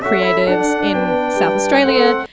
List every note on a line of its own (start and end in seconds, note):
0.00 0.45 C#4
0.00 0.22 F#4
0.00 0.92 A4
0.00 0.46 E5
0.22 0.44 E4
0.45 0.91 D4
0.45 1.84 D4
0.45 0.91 F#5
0.92 1.35 B3
0.92 1.83 B4
0.92 1.81 G5
1.35 1.80 G3
1.81 2.26 A3
1.81 2.26 C4
1.81 2.26 A4
1.81 2.26 F#5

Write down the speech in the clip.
creatives in South Australia.